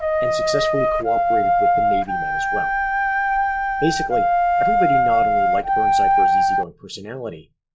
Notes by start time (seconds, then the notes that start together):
0.00 D#5
1.03 F5
2.06 G5
4.09 F5
5.62 G5